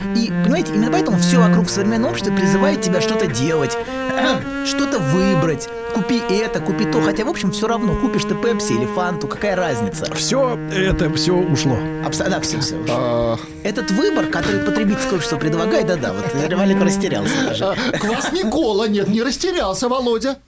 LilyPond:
\new Staff \with { instrumentName = "cello" } { \time 4/4 \tempo 4 = 109 g8 f8 dis4 f4 ais,4 | g4 a4 ais4 c'4 | cis'4 c'4 ais2 | dis4 gis2.~ |
gis4 ais4 dis2~ | dis1~ | dis4 dis'4 d'4 c'8 ais8 | a4 ais4 g4 dis4 | }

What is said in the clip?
И, понимаете, именно поэтому все вокруг в современном обществе призывает тебя что-то делать, что-то выбрать, купи это, купи то. Хотя, в общем, все равно, купишь ты Пепси или Фанту, какая разница? Все это все ушло. Абс- Да, все, все. А, Этот выбор, который потребительское общество предлагает, да-да, вот Валик растерялся даже. а, Квас Никола, нет, не растерялся, Володя.